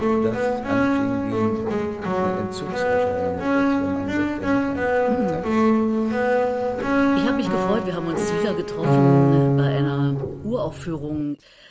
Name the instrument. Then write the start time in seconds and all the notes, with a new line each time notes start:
double bass
0.00 A3
0.33 B3
0.63 C#4
1.31 A3
1.69 G#3
2.05 F#3
2.72 B3
3.39 C#4
4.07 D4
4.42 C#4
4.75 B3
5.44 A3
6.11 B3
6.82 C#4
7.45 F#3
8.18 G#3
8.84 C#3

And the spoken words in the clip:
das anfing wie eine Entzugserscheinung ist, wenn man das dann nicht mehr macht, eine mhm. Zeit lang. Ich habe mich gefreut, wir haben uns wieder getroffen bei einer Uraufführung